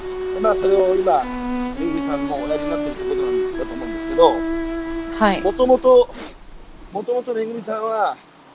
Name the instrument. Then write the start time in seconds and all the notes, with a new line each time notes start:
viola
0.00 F#4
1.21 B3
1.75 C#4
2.36 D4
2.96 F#4
3.52 E4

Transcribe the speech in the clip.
でまあそれを今めぐみさんもおやりになってるってことなんだと思うんですけどはい、もともともともとめぐみさんは